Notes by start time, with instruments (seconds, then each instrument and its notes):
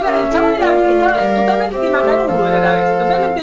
0.00 double bass C#4, viola G4, horn A#4, flute E5
0.30 viola E4, horn A4
0.56 double bass A#3, viola F4, horn D5, flute F5
0.87 double bass A3
1.13 double bass G3, viola A#4
1.71 double bass C4, viola G4, horn C5, flute E5
2.01 double bass A3
2.27 double bass F3, viola A4, flute F5
3.12 double bass C4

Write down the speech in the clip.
hablar. El chabón era, estaba totalmente macanudo, era la Bessi, totalmente